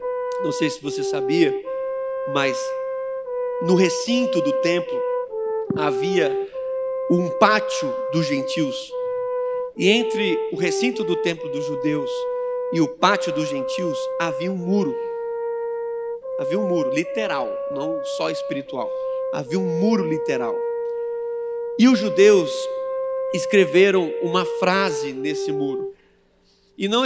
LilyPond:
\new Staff \with { instrumentName = "horn" } { \time 4/4 \tempo 4 = 74 b'4 g'4 c''2 | b'4 c''4 b'8 a'8 g'4 | c''2. b'4 | a'4 g'8 a'8 b'2 |
c''2 ais'2 | c''4 cis''2 c''4 | ais'2. c''4~ | c''4. ais'4 a'8 g'4 | }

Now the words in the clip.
Não sei se você sabia, mas no recinto do templo havia um pátio dos gentios. E entre o recinto do templo dos judeus e o pátio dos gentios havia um muro. Havia um muro literal, não só espiritual. Havia um muro literal. E os judeus escreveram uma frase nesse muro. E não